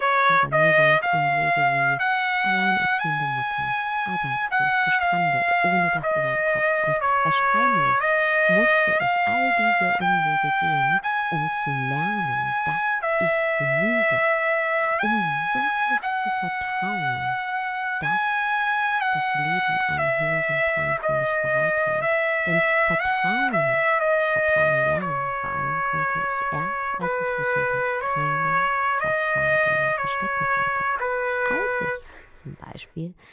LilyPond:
\new Staff \with { instrumentName = "trumpet" } { \time 4/4 \tempo 4 = 60 cis''8 dis''8 f''4 fis''4 gis''4~ | gis''8 fis''8 f''4 dis''4 cis''4 | dis''4 f''4 g''4 gis''4~ | gis''4 e''2 gis''4 |
fis''2 gis''4 fis''4 | e''4 dis''4 e''4 fis''8 e''8 | dis''4 cis''2 b'4 | cis''4 dis''4 cis''4 b'4 | }